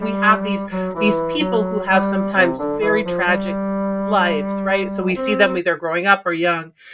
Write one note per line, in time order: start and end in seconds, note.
0.00 0.68 G3
0.71 0.94 F#3
0.94 1.38 E3
1.38 1.85 F#3
1.89 2.34 G3
2.34 2.57 C3
2.57 2.80 D3
2.80 3.03 E3
3.04 3.26 F3
3.26 5.13 G3
5.14 5.59 C4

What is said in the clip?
We have these these people who have sometimes very tragic lives, right? So we see them either growing up or young,